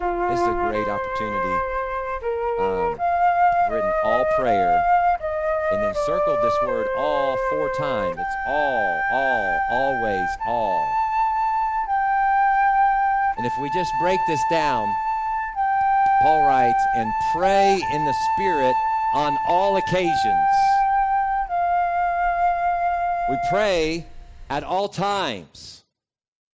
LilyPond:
\new Staff \with { instrumentName = "flute" } { \time 4/4 \tempo 4 = 81 f'4 c''2 ais'4 | f''4 dis''4 f''4 dis''4 | d''4 c''2 g''4~ | g''2 a''2 |
g''2 a''2~ | a''4 g''2 a''8 g''8 | a''2. g''4~ | g''4 f''2. | }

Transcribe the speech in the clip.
this is a great opportunity um, I've written all prayer and then circled this word all four times. It's all, all, always, all. And if we just break this down, Paul writes, and pray in the Spirit on all occasions. We pray at all times,